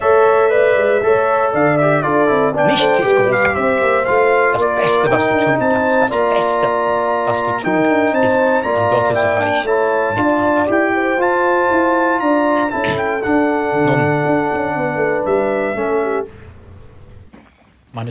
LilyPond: <<
  \new Staff \with { instrumentName = "trumpet" } { \time 4/4 \tempo 4 = 118 e''2. f''8 e''8 | d''4 g''4. f''8 e''4 | f''4 d''4 g''4 a''4 | ais''2. g''4 |
a''4 ais''4 g''4 a''4~ | a''4 g''4 a''2 | ais''4 a''8 g''8 fis''2~ | fis''2 e''2 | }
  \new Staff \with { instrumentName = "horn" } { \time 4/4 cis''4 d''4 cis''4 d''4 | a'4 d''8 c''8 b'4 c''4~ | c''4 ais'2 c''4 | d''2. ais'4 |
c''4 d''2 cis''4 | d''4. c''2~ c''8 | d''4 a'2.~ | a'4 b'2 a'8 g'8 | }
  \new Staff \with { instrumentName = "trombone" } { \time 4/4 a'4 b'4 a'4. g'8 | f'8 e'8 d'4 g'2 | f'2 dis'2 | f'2. dis'4~ |
dis'4 f'4 e'8 d'8 e'4 | f'4 g'4 f'2~ | f'4 e'4 d'2~ | d'2. cis'4 | }
  \new Staff \with { instrumentName = "tuba" } { \time 4/4 a4. gis8 a4 d4 | d'8 c'8 b8 a8 g4 c'8 ais8 | a4 ais4 dis'8 d'8 c'4 | ais2. dis'8 d'8 |
c'4 ais2 a4 | d'4 e'4 f'4 e'4 | d'4 cis'4 d'4 d4 | d'8 cis'8 b8 a8 g4 a4 | }
>>